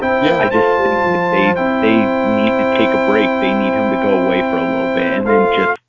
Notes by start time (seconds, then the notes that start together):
0.00 C4 E4 C5 G5
0.23 A#3
0.50 A3 F4 A5
0.78 G3
1.04 F3
1.55 C4 E4 G5
5.24 A3 F4 F5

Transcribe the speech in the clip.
Yeah. I just think that they they need to take a break. They need him to go away for a little bit and then just